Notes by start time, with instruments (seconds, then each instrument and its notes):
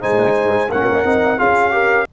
0.00 tuba G#3, trombone D#4, horn C5, trumpet G#5
0.68 tuba A#3, trombone C#4, horn A#4, trumpet F#5
1.04 tuba C4, trombone D#4
1.38 tuba C#4, trombone F4, horn G#4, trumpet F5
1.71 trombone G4, horn A#4